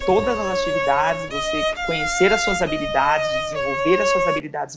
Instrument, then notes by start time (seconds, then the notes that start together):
violin
0.00 C#5
1.30 D#5
1.76 F5
2.66 D#5
3.54 C#5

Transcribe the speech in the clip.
todas as atividades, você conhecer as suas habilidades, desenvolver as suas habilidades